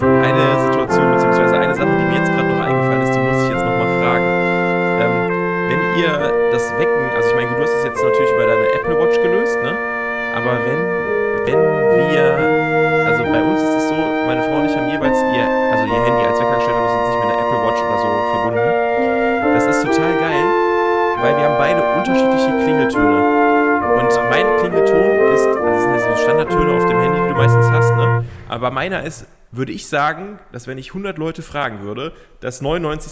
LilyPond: <<
  \new Staff \with { instrumentName = "trumpet" } { \time 4/4 \tempo 4 = 68 g'4 f'4 c''4 e''4 | f''2 c''4 d''4~ | d''4 c''4 d''2~ | d''4 dis''4 f''4 g''4~ |
g''4 a''4 ais''2~ | ais''4 f''4. g''8 a''4 | g''2 f''4 d''4 | dis''4 d''4 c''4 ais'4 | }
  \new Staff \with { instrumentName = "horn" } { \time 4/4 e'4 c'4 g'2 | a'2. ais'4~ | ais'4 c''4 ais'2~ | ais'1~ |
ais'4 c''4 d''2~ | d''2 c''8 ais'8 a'4 | d''4 c''8 ais'8 a'4 ais'8 a'8 | g'4 f'8 ais'8 a'4 ais'4 | }
  \new Staff \with { instrumentName = "trombone" } { \time 4/4 c'4 a4 g4 c'4~ | c'2 f'2~ | f'1~ | f'4 ais2 dis'4~ |
dis'2 f'2~ | f'4 ais'4 a'8 g'8 f'4~ | f'4 e'4 f'2 | ais8 c'8 d'8 dis'8 f'2 | }
  \new Staff \with { instrumentName = "tuba" } { \time 4/4 c4 f4 e4 c4 | f2. ais4~ | ais4 a4 ais2~ | ais8 gis8 g8 f8 dis4 dis'4~ |
dis'8 d'8 c'4 ais2~ | ais4. c'8 d'8 e'8 f'4 | ais4 c'4 d'4 ais4 | g8 a8 ais4 f4 ais,4 | }
>>